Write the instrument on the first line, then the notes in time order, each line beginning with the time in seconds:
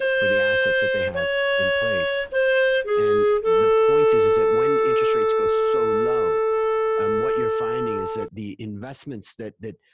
clarinet
0.00 C5
1.14 C#5
2.31 C5
2.84 G#4
3.41 A4